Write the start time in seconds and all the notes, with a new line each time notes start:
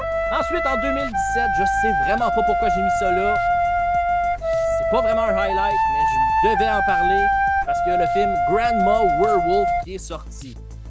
0.00 E5
1.12 G5
2.18 F5
4.40 E5
5.47 A5
6.55 G5
7.66 F5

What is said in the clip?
Ensuite, en 2017, je sais vraiment pas pourquoi j'ai mis ça là. C'est pas vraiment un highlight, mais je devais en parler parce que le film Grandma Werewolf qui est sorti.